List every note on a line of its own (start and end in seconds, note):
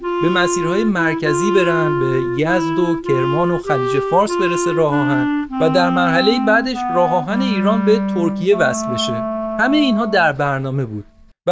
0.00 0.91 F4
0.94 1.22 E4
1.22 2.41 F4
2.41 3.02 E4
3.02 3.63 F4
3.63 4.24 G4
4.26 4.86 F4
4.87 5.47 D4
5.48 6.69 C4
6.70 7.26 B3
7.26 8.48 G3
8.50 10.31 A3